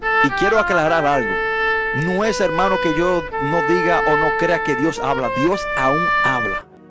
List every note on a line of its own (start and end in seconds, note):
0.02 0.28 A4
0.28 0.53 G4
0.53 0.80 F4
0.84 1.10 G4
1.10 2.20 A4
2.22 3.31 B4
3.31 4.95 A4
4.95 5.21 A#4
5.21 5.49 C5
5.52 6.61 D5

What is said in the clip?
Y quiero aclarar algo. No es hermano que yo no diga o no crea que Dios habla. Dios aún habla.